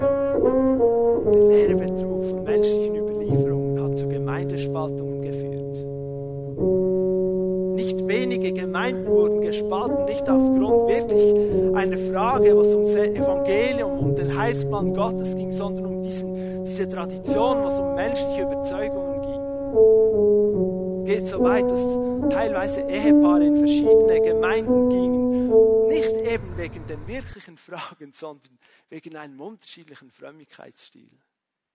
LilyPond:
\new Staff \with { instrumentName = "tuba" } { \time 4/4 \tempo 4 = 73 cis'8 c'8 ais8 gis8 fis4 gis4 | cis1 | fis2. gis4 | cis'8 c'8 ais8 gis8 fis4 gis4 |
cis'4 cis4 fis2~ | fis4 cis'2. | a8 gis8 fis4 b4 cis'4 | d'4 a4 b4 a4 | }